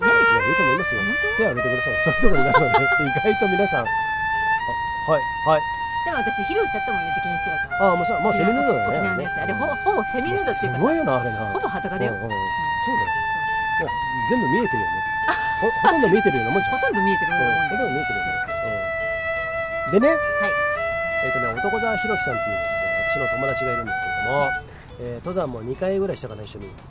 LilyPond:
\new Staff \with { instrumentName = "trumpet" } { \time 4/4 \tempo 4 = 78 ais'8 c''8 d''4 dis''4 f''4 | g''4 a''4 ais''2 | g''2 f''2 | g''1 |
ais''4 a''4 ais''4 a''4~ | a''4 g''4 a''8 g''8 fis''4 | e''2 d''4 e''4 | fis''4 e''2 fis''4 | }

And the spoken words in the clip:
いないでしょ？いやいると思いますよ。手を挙げてください。そういうところになるとね。意外と皆さん。あはいはい。でも私披露しちゃったもんねビキニ姿。あもうさもうセミヌードだよね沖縄のやつ。あれうんほほぼセミヌードっていうかすごいよさなあれな。ほぼ裸だよ。うんうんそそうだよもう全部見えてるよね。ほほとんど見えてるようなもんじゃん。ほとんど見えてるようなうんほもんだよね。とんど見えてるよねそうん。でねはい。えっ、とね男沢弘樹さんっていうですね私の友達がいるんですけれども、えー登山も2回ぐらいしたかな一緒に。